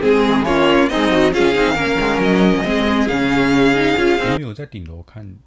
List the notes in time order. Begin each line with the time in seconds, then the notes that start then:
0.00 G#3 C4 G#4
0.45 A#3 C#4 F4 C#5
0.89 C4 D#4 G#4 D#5
1.11 F#4
1.32 C#4 F4 G#4 F5
1.54 C4 D#4
1.74 A#3 C#4 A#4
1.99 G#3
2.18 F#3 D#5
2.64 G#3 C4 G#4
3.07 C#3 C#4 F5
3.75 D#4
3.97 C#4 F4
4.18 C4 D#4